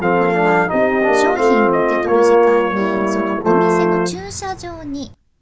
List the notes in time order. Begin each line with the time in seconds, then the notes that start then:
0.00 F3 C4 A4 F5
0.33 D4
0.67 C4 D#4 G4 D#5
1.02 A#3 D4
1.35 A3 C4 F4 F5
1.72 D#5
2.05 A#3 C#5
2.71 G3 E4
3.41 F3 A3 F4 C5